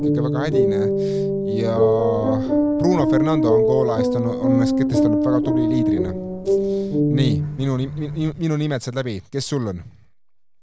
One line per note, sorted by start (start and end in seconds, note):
0.00 0.49 D3
0.52 1.75 G3
1.75 1.97 A3
1.97 2.22 A#3
2.22 2.47 C4
2.48 2.97 D4
2.98 3.46 D#4
3.46 3.95 A3
3.95 4.41 B3
4.41 4.90 C4
4.93 5.42 D4
5.45 5.94 D#4
5.96 6.45 F#3
6.45 6.91 G3
6.91 7.40 D3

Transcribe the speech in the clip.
ikkagi väga hädine ja Bruno Fernando Angola eest on, on ennast kehtestanud väga tubli liidrina. nii, minu, minu, minu nimed said läbi, kes sul on?